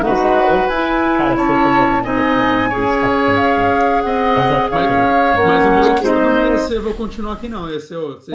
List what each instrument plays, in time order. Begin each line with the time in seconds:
0.00 bassoon D#4, clarinet F#4, oboe B4, flute F#5
0.67 bassoon E4, clarinet E4, flute G#5
1.36 bassoon C#4, oboe C#5, flute A5
2.03 bassoon C4, clarinet D#4, oboe D#5, flute G#5
2.69 bassoon C#4, clarinet G#4, oboe C#5
3.36 flute F5
4.01 bassoon C4, oboe D#5, flute F#5
4.70 bassoon C#4, oboe C#5, flute F5
5.35 bassoon A#3, clarinet C#4, flute F#5
6.00 bassoon C4, clarinet D#4, oboe C5, flute D#5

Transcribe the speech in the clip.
Não, só antes. Cara, se eu fosse Jovem Nerd, já tinha vendido isso há tanto tempo. Mas há mas, tanto tempo. Mas o meu é acordo não ia ser, vou continuar aqui, não. Ia ser outro.